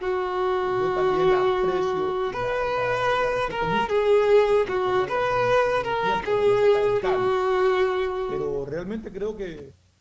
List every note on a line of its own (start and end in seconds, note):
0.00 2.33 F#4
2.33 3.50 B4
3.51 3.89 A#4
3.89 4.66 G#4
4.68 5.07 F#4
5.08 5.83 B4
5.83 6.22 A#4
6.25 7.02 G#4
7.02 8.57 F#4